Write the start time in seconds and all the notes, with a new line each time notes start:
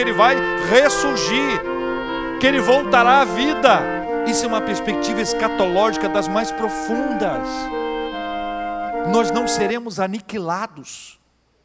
0.00 F3 F4 A4 C5
0.78 E3 G4
1.24 A4
1.60 C3 F4 A#4
2.04 E4
2.43 F3 F4 A4
2.82 G3 A#4
3.22 A3 C5 F5
3.64 F3 D#4 A4
4.01 A#3 A#4
4.07 D4
4.43 C4 D#4
4.86 D4 F4
5.25 A#3 D4
5.67 D#4 G5
6.89 D4
7.29 C4 C5
7.70 A#3
8.11 G#3 F5
8.90 A#3 D4 A#4
9.33 G#4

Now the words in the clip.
ele vai ressurgir, que ele voltará à vida. Isso é uma perspectiva escatológica das mais profundas. Nós não seremos aniquilados.